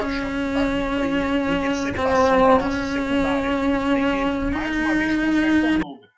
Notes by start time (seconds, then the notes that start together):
0.00 C#4
1.96 C4
2.60 C#4
4.52 D#4